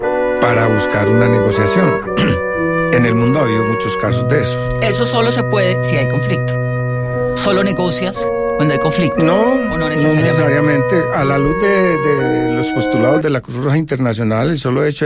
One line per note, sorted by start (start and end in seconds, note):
0.00 1.00 B3
0.00 1.53 D4
0.00 1.00 F#4
0.00 1.50 B4
1.00 2.02 G3
1.00 1.52 B4
1.50 2.00 E4
1.50 2.03 A#4
1.50 2.01 C#5
2.00 2.54 F#3
2.00 13.19 F#4
2.00 3.07 B4
2.00 3.06 D5
2.54 3.03 E3
3.03 4.05 F#3
3.03 4.06 A#4
3.03 4.08 C#5
4.06 7.13 B2
4.06 8.13 B4
4.06 8.14 D#5
7.13 8.14 B3
8.13 9.16 A#3
8.13 9.64 C#5
8.13 9.16 C#5
9.16 10.18 B3
9.16 11.18 D#5
9.64 9.90 B4
9.93 10.17 A#4
10.17 11.20 B2
10.17 11.19 B4
11.18 12.19 F#3
11.18 12.72 A#4
11.18 12.18 C#5
12.18 13.21 D#4
12.18 13.20 F#5
12.73 13.21 C5